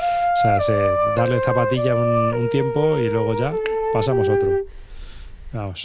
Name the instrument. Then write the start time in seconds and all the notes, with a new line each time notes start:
flute
0.00 F5
0.58 D5
1.17 C5
1.75 D5
2.31 A#4
3.50 A4
4.08 G4